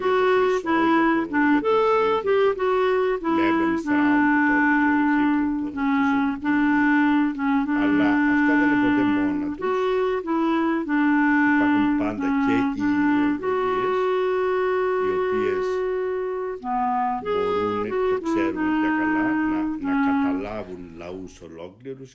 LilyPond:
\new Staff \with { instrumentName = "clarinet" } { \time 4/4 \tempo 4 = 94 fis'4 e'4 d'8 a'4 g'8 | fis'4 e'4 d'2~ | d'4 cis'4 d'4. cis'8 | d'2. fis'4 |
e'4 d'2 cis'4 | d'4 fis'2.~ | fis'2 b4 gis'4 | fis'8 e'8 dis'2 cis'4 | }